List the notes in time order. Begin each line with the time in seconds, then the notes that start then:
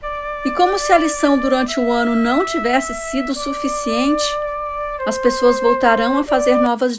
0.02 D5
1.67 E5
3.34 D5
4.98 C5
6.27 D5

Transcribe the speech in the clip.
E como se a lição durante o ano não tivesse sido suficiente, as pessoas voltarão a fazer novas